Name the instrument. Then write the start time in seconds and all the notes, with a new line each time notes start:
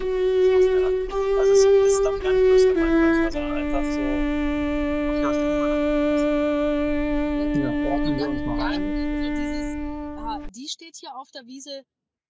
viola
0.00 F#4
1.10 G4
2.21 F#4
2.75 E4
3.33 D4